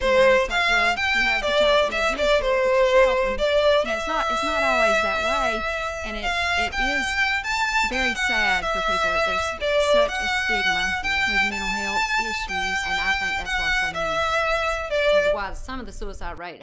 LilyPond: \new Staff \with { instrumentName = "violin" } { \time 4/4 \tempo 4 = 125 c''4 f''4 g''4 d''4 | e''8 d''8 c''2 d''4 | e''1~ | e''4 f''4 g''4. a''8~ |
a''8 g''8 fis''4 e''2 | d''4 fis''2 g''4 | a''2 g''2 | fis''4 e''2 d''4 | }